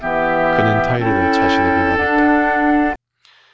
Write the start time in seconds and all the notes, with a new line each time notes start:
0.00 E3 B3 G4 E5
0.97 C#4 E4 A4 G5
1.96 D4 F#5